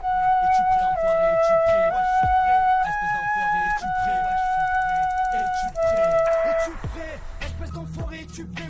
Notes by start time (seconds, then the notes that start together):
0.00 F#5
0.95 E5
1.90 F#5
2.84 G#5
3.81 F#5
5.74 E5